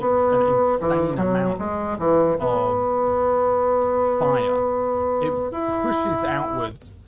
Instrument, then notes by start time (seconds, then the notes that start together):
bassoon
0.00 B3
0.80 E3
1.16 F#3
1.58 G#3
1.98 E3
2.38 B3
5.51 E4